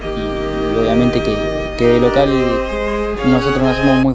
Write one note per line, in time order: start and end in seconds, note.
0.00 1.82 D#3
0.00 1.81 A#3
0.00 1.81 G4
0.00 3.16 D#5
1.81 2.02 D#4
1.81 2.67 G4
1.81 2.25 A#4
2.02 2.25 D4
2.25 2.70 C4
2.25 3.16 C5
2.67 3.15 G#3
2.67 4.03 G#4
3.16 3.60 C#4
3.16 3.61 C#5
3.16 3.39 F5
3.39 3.61 F#5
3.60 4.03 C4
3.60 4.03 D#5
3.60 4.03 G#5